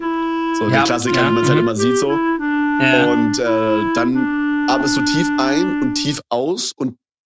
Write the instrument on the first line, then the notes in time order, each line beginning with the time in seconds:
clarinet
0.00 E4
1.03 F4
1.76 G4
2.06 E4
2.38 D4
3.43 E4
4.11 D4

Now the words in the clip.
So ja, der Klassiker, wie man es halt mhm. halt immer sieht so. Und äh, dann atmest du tief ein und tief aus und